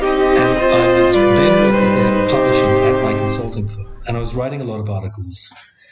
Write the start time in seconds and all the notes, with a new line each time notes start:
0.00 C4 D#4 G4 D#5
0.56 F4 C5
1.13 G3 B4 D5
1.71 D#4 C5
2.29 C3 G4